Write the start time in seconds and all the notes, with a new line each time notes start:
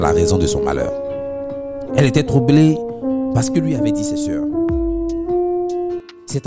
0.00 G#3
0.75 C#4
1.89 C4
2.26 A#3
3.01 C4
3.77 D4
4.52 E4
5.26 F4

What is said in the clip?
la raison de son malheur. Elle était troublée parce que lui avait dit ses sœurs. C'est